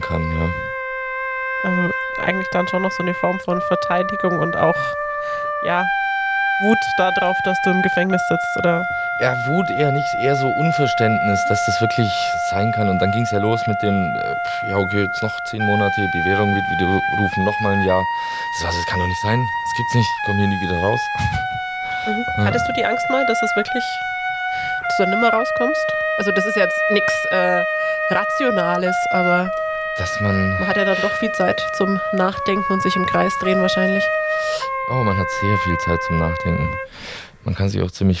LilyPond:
\new Staff \with { instrumentName = "trumpet" } { \time 4/4 \tempo 4 = 52 c''2. d''4~ | d''4 g''2 f''4~ | f''1~ | f''4. g''4. gis''8 ais''8~ |
ais''4. gis''4 fis''4 f''8~ | f''8 fis''4 f''8 dis''2~ | dis''4 f''8 dis''2~ dis''8 | cis''4 dis''4 c''2 | }